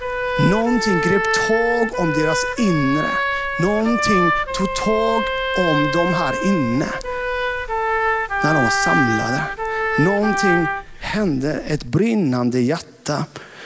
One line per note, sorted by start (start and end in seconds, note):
0.00 0.64 B4
0.64 1.92 A4
1.93 2.56 B4
2.56 3.83 C#5
3.84 4.46 D5
4.46 7.02 C5
7.03 7.67 B4
7.68 8.29 A4
8.29 9.56 G4
9.57 10.21 A4
10.21 10.85 G4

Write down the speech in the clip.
Någonting grep tag om deras inre. Någonting tog tag om dem här inne. När de var samlade. Någonting hände, ett brinnande hjärta.